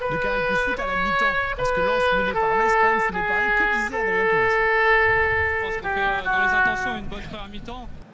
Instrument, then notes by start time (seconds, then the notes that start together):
oboe
0.00 B4
0.77 C#5
1.57 B4
2.34 A4
3.12 G#4
3.92 A4
5.82 G4
6.24 F#4